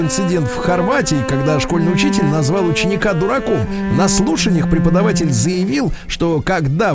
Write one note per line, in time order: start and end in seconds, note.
0.00 0.32 C4
0.32 0.99 B3
1.02 1.68 C4
1.70 2.34 G3
2.34 3.01 A3
3.02 3.35 A#3
3.37 3.65 A3
3.65 4.32 G3
4.36 5.69 F3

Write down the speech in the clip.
инцидент в Хорватии, когда школьный учитель назвал ученика дураком. На слушаниях преподаватель заявил, что когда